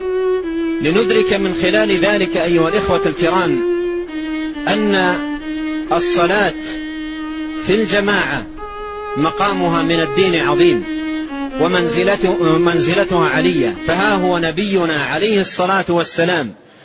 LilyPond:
\new Staff \with { instrumentName = "viola" } { \time 4/4 \tempo 4 = 133 fis'4 e'4 fis'4 e'4~ | e'4. f'8 g'4 f'4~ | f'4 dis'4 d'2 | dis'4 f'4 dis'2~ |
dis'2. gis'4~ | gis'4 cis'4 gis'4 f'4 | dis'4 cis'8 c'8 ais4 f'4~ | f'4 fis'8 c'8 f'8 dis'8 d'4 | }